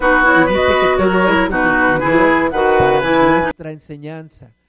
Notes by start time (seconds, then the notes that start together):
0.00 B3 D#4 F#4 B4
0.23 E4 C#5
0.46 F#4 B4
0.54 D#5
0.97 F#3 A#4 C#5
1.26 E4
1.50 B2 D#4 F#4 B4
1.99 E3 E4 G#4
2.49 D#3 F#4 B4 F#5
3.01 E3 E4 G#5
3.42 D#4